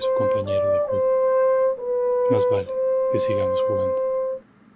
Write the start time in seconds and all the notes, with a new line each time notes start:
0.00 C5
0.45 D5
0.88 C5
1.77 B4
2.66 C5